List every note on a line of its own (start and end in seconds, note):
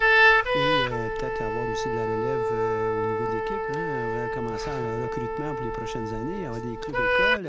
0.00 0.43 A4
0.45 0.90 B4
0.90 6.92 A4
6.92 7.37 B4